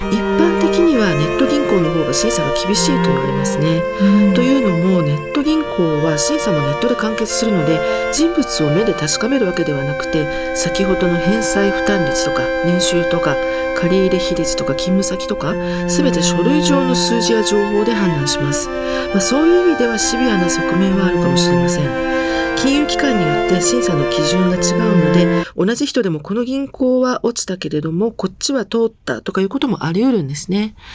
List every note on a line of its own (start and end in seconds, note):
0.00 0.88 G3
0.00 0.91 G4
0.00 0.88 A#4
0.00 1.83 D#5
0.88 1.79 A3
0.88 2.73 F4
0.88 2.27 C5
1.79 2.70 A#3
1.79 2.73 D5
2.27 3.60 A#4
2.74 3.19 F3
2.74 3.65 G4
2.74 5.43 C5
3.20 3.64 G3
3.60 5.44 A3
3.60 10.01 F4
3.60 5.42 C5
5.43 7.26 A#3
5.43 7.27 A#4
5.43 7.25 D5
7.26 8.17 A3
7.26 8.17 C5
7.26 8.19 F5
8.17 9.09 A#3
8.17 9.08 D5
8.17 15.47 G5
9.09 15.45 C4
9.09 18.17 C5
10.01 15.46 E4
15.46 17.27 F3
15.46 20.00 F4
15.46 19.08 A5
17.27 17.73 F4
17.73 18.18 E4
18.17 18.63 D4
18.17 19.99 D5
18.63 19.06 C4
19.06 19.97 A#3
19.06 20.90 G5
20.00 20.92 C4
20.00 20.89 E4
20.00 24.11 C5
20.89 21.83 F3
20.89 21.80 F4
20.89 21.82 A5
21.82 22.25 C4
21.82 22.72 E4
21.82 22.72 G5
22.25 22.71 A#3
22.71 23.62 A3
22.71 25.00 F4
22.71 23.63 F5
23.63 24.54 A#3
23.63 24.54 D5
24.11 24.53 A#4
24.53 25.44 F3
24.53 25.44 A4
24.53 25.44 C5
25.01 25.44 E4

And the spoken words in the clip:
一般的にはネット銀行の方が審査が厳しいと言われますね。というのもネット銀行は審査もネットで完結するので人物を目で確かめるわけではなくて先ほどの返済負担率とか年収とか借入比率とか勤務先とかすべて書類上の数字や情報で判断します。まあ、そういう意味ではシビアな側面はあるかもしれません。金融機関によって審査の基準が違うので同じ人でもこの銀行は落ちたけれども、こっちは通ったとかいうこともあり得るんですね。